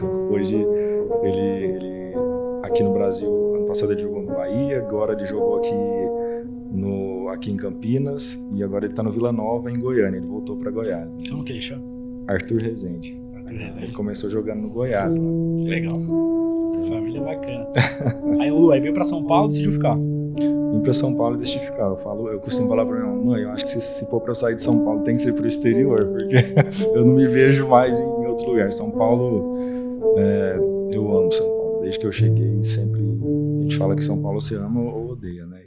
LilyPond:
\new Staff \with { instrumentName = "tuba" } { \time 4/4 \tempo 4 = 56 fis8 gis8 ais8 fis8 b8 ais8 gis4 | cis'4 ais4 b2~ | b1~ | b2 e4 e'4 |
cis'4 d'4 d4 d'4 | cis'4 b4 cis'4 d'4 | g4 a4 ais4 b4 | a8 g8 a4 a,4 d4 | }